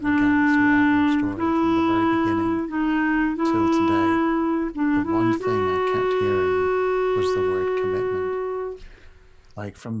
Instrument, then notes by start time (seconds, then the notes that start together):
clarinet
0.00 D4
1.36 E4
2.68 D#4
3.36 E4
4.74 D4
5.03 E4
5.39 F#4